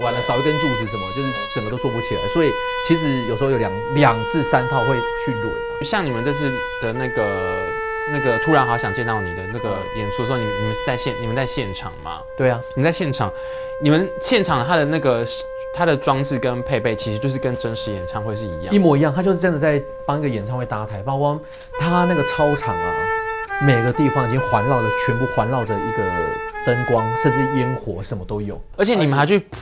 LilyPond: \new Staff \with { instrumentName = "oboe" } { \time 4/4 \tempo 4 = 69 b'4 cis''4 b'2 | ais'2. b'4 | a'2. b'4~ | b'2 c''2~ |
c''1~ | c''1~ | c''4 b'4 a'4 g'8 a'8 | b'4. a'4 gis'8 a'4 | }